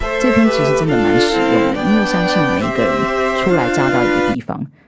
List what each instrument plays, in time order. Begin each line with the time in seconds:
0.00 cello A3, viola A4, violin C5 E5
0.44 viola G4, violin B4
0.85 cello D4, viola F4, violin A4 F5
1.31 cello C4, viola E4
1.72 cello B3, viola D4, violin D5 G5
2.61 cello C4, viola G4, violin C5 E5
3.47 cello D4, viola F4, violin F5
3.91 violin B4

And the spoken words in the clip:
这篇其实真的蛮实用的，因为相信每一个人初来乍到一个地方，